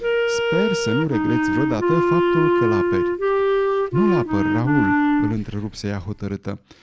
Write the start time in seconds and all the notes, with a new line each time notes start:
0.00 A#4
1.08 D#4
1.78 F4
3.18 G4
3.91 F4
4.25 D#4
4.62 D4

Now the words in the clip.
Sper să nu regreți vreodată faptul că l-aperi. Nu-l apăr, Raul, îl întrerupse ea hotărâtă.